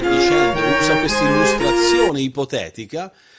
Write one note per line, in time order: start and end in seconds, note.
0.00 0.27 C#4
0.00 0.52 F4
0.00 0.27 G#4
0.00 0.54 F5
0.27 0.53 A#3
0.27 1.06 C#5
0.52 1.05 D#3
0.52 1.04 A#4
0.52 1.07 G5
1.07 1.60 G#3
1.07 1.30 G#4
1.07 1.58 C5
1.07 1.59 G#5
1.30 1.56 G4
1.58 2.10 A#3
1.58 2.10 F4
1.58 2.10 A#4
1.58 2.10 A#5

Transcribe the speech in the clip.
dicendo, usa questa illustrazione ipotetica